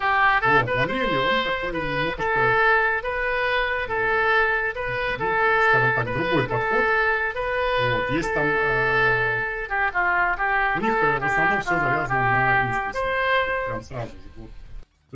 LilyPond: \new Staff \with { instrumentName = "oboe" } { \time 4/4 \tempo 4 = 139 g'4 a'8 b'8 c''2 | b'4 a'2 b'4~ | b'4 a'2 b'4 | a'2 b'4 a'4~ |
a'4 b'2 a'4~ | a'2~ a'8 g'8 f'4 | g'4 a'4 g'4 f'4 | g'2 c''2 | }